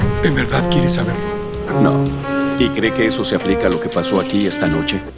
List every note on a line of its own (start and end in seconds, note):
0.00 0.56 G#3
0.57 1.12 F3
1.12 1.69 G#3
1.71 2.22 C#3
2.22 2.78 C#4
2.83 3.40 C4
3.40 3.95 A#3
3.95 4.49 C4
4.49 5.06 D4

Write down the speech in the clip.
¿En verdad quieres saberlo? No. ¿Y cree que eso se aplica a lo que pasó aquí esta noche?